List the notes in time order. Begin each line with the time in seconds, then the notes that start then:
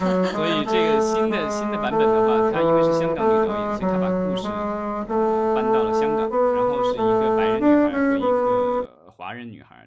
0.00 F#3
0.32 G#3
0.65 A3
1.29 G#3
1.89 A3
2.52 E3
3.17 A3
3.47 G#3
3.80 F#3
4.42 G#3
5.08 A3
6.30 B3
6.96 A3
7.59 D4
7.91 C#4
8.19 B3